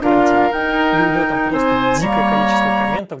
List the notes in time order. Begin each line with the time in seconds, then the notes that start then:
0.00 D4 F4 A#4 F5
0.52 D#4 G5
1.52 C4 C5 G#5
2.00 G3 A#3 C#5 A#5